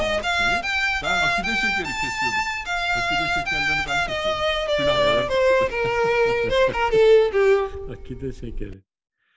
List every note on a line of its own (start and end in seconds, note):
0.00 0.20 D#5
0.22 0.62 F5
0.62 1.03 G5
1.03 1.43 F5
1.43 1.83 G5
1.84 2.65 A5
2.65 3.45 F5
3.45 3.86 G5
3.87 4.07 F5
4.08 4.68 D#5
4.68 5.28 D5
5.28 5.69 C5
5.69 6.49 A#4
6.49 6.69 C5
6.72 6.90 A#4
6.90 7.31 A4
7.32 7.72 G4